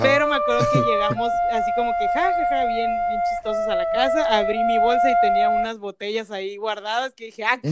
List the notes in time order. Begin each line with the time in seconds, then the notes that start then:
0.00 D5
1.15 F5
3.43 E5
4.52 F5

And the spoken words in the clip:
Pero me acuerdo que llegamos así como que, ja, ja, ja, bien, bien chistosos a la casa. Abrí mi bolsa y tenía unas botellas ahí guardadas que dije, ah.